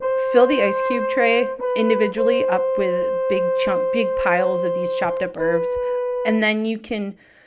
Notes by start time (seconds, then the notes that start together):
0.00 C5
1.59 B4
2.16 C5
5.37 B4